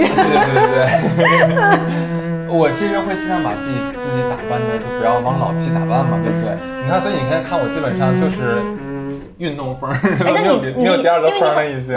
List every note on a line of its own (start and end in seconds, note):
0.00 0.44 G#3
0.44 0.87 B3
0.89 2.64 E3
2.64 3.06 E4
3.06 3.50 D#4
3.53 3.94 C#4
3.94 4.37 B3
4.41 4.81 A3
4.81 5.25 B3
5.27 6.58 E3
6.58 7.45 C4
7.46 7.88 C#4
7.88 8.32 F#3
8.35 8.76 G#3
8.76 9.20 C#3